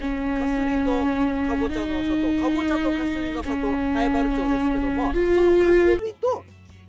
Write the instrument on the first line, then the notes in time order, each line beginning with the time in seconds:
viola
0.00 C#4
1.69 D#4
3.44 C#4
5.14 F4